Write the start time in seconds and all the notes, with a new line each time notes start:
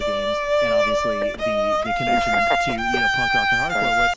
0.00 D5
1.38 D#5
1.85 F5
2.77 G5
3.69 F5